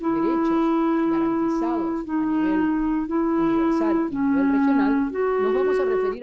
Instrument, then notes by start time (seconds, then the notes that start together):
clarinet
0.00 E4
2.05 D#4
3.07 E4
4.10 C#4
5.10 F#4